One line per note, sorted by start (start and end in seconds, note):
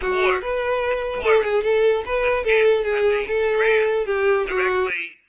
0.01 0.41 F#4
0.41 1.23 B4
1.23 1.43 A4
1.43 1.63 G#4
1.63 2.04 A4
2.05 2.43 B4
2.43 2.84 A4
2.84 3.24 G#4
3.27 4.06 A4
4.06 4.47 G4
4.50 4.90 F#4